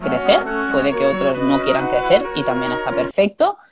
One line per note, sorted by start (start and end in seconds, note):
0.00 0.20 F#3
0.00 0.21 A3
0.00 0.45 C#4
0.00 0.46 F#4
0.22 0.42 G#3
0.22 0.44 B3
0.42 0.64 A3
0.42 0.89 C#4
0.42 0.89 F#4
0.42 1.35 C#5
0.68 0.89 G#3
0.89 1.11 A#3
0.89 2.88 F#4
0.89 1.33 C#5
1.11 1.33 F#3
1.33 1.56 B3
1.33 1.65 B4
1.33 1.79 D#5
1.56 1.77 C#4
1.65 1.76 A#4
1.77 1.99 D#4
1.77 2.22 B4
1.77 2.20 F#5
2.01 2.22 E4
2.20 2.44 F#4
2.20 3.11 A#4
2.20 3.09 C#5
2.44 2.64 F4
2.64 2.87 D#4
2.88 3.11 C#4
2.88 3.10 F4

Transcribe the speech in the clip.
crecer, puede que otros no quieran crecer y también está perfecto,